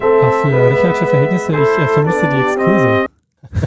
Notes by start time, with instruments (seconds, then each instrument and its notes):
0.00 tuba A3, trombone C4, horn A4, trumpet E5
0.50 tuba G#3, trombone B3, horn B4
1.51 tuba A3, trombone E4, horn A4, trumpet C5
2.04 tuba B3, trombone D4, trumpet D5
2.31 horn G4
2.55 tuba C4, trombone C4, trumpet D#5